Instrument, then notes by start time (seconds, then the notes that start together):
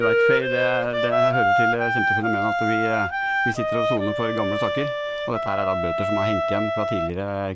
clarinet
0.00 A#4
0.40 C5
0.92 D5
1.10 E5
1.32 F5
1.77 G5
2.22 F5
3.10 G5
3.55 D#5
3.98 D5
5.32 E5